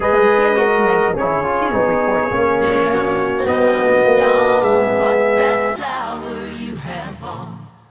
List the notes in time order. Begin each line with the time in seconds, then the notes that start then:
0.00 G#3 G#4 B4 D#5
0.55 F#4 A#4
1.13 C#4 G#4 C#5
1.19 E4
1.44 F4
1.72 B3 D#4
2.30 A#3 C#4
2.90 F#4
3.43 B3 D#5
4.04 A#3
4.60 G#3 G#4 E5